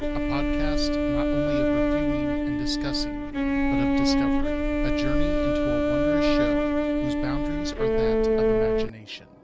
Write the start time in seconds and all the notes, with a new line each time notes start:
0.00 D4
3.33 C#4
4.43 D4
7.77 A3